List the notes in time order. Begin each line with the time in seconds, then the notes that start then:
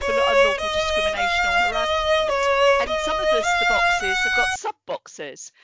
0.01 C#5
0.57 D#5
1.16 F5
1.71 D#5
2.29 C#5
2.86 D#5
3.43 F5
3.99 F#5